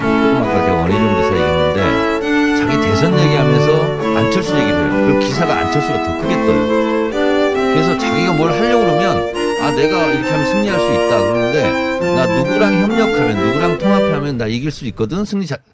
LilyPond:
<<
  \new Staff \with { instrumentName = "violin" } { \time 4/4 \tempo 4 = 135 a'4 b'4 cis''4 d''4 | e''4 fis''4 e''4 d''4~ | d''4 cis''4 d''4 b'4 | e''2 c''2 |
d''4 e''4 f''4 d''4~ | d''4 ais''4 g''4 a''4 | ais''4. g''4. a''4 | g''4 f''4 e''4 d''4 | }
  \new Staff \with { instrumentName = "horn" } { \time 4/4 e'2 a'4 b'4 | a'1~ | a'2. g'4 | e'2. a'4 |
g'2 f'2~ | f'4 ais'2 c''4 | d''2 c''2~ | c''8 b'8 a'4 g'8 a'8 b'4 | }
  \new Staff \with { instrumentName = "clarinet" } { \time 4/4 cis'4 b4 fis'2 | e'4 d'4. cis'8 fis'4~ | fis'4 e'4 d'2 | b2 c'8 d'8 e'4 |
d'4 c'2 ais4~ | ais4 f'8 d'8 dis'2 | f'2 e'4 f'8 e'8 | d'4 c'8 d'8 e'8 f'8 g'4 | }
  \new Staff \with { instrumentName = "double bass" } { \time 4/4 a4 gis4 a4 b4 | cis'4 d'4 a4 d4~ | d4 a4 fis4 g4 | gis2 a2 |
b4 c'4 a4 ais4~ | ais4 d'8 ais8 dis'8 d'8 c'4 | ais2 c'4 f4 | g4 a8 b8 c'4 g4 | }
>>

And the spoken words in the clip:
조금 아까 제가 원희룡 지사 얘기했는데 자기 대선 얘기하면서 안철수 얘기를 해요. 그럼 기사가 안철수가 더 크게 떠요. 그래서 자기가 뭘 하려고 그러면 아 내가 이렇게 하면 승리할 수 있다 그러는데 나 누구랑 협력하면 누구랑 통합하면 나 이길 수 있거든 승리 자-